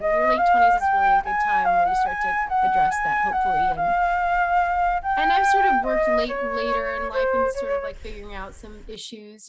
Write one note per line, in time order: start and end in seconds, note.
0.00 0.37 D#5
0.37 0.79 F5
0.80 1.22 G5
1.25 1.64 G#5
1.64 1.85 F5
1.85 2.06 F#5
2.06 2.48 G#5
2.48 2.90 F#5
2.90 3.32 G#5
3.32 3.74 F#5
3.76 5.02 F5
5.02 5.83 G5
5.83 6.25 D#5
6.28 7.12 C#5
7.13 7.53 C5
7.53 7.95 C#5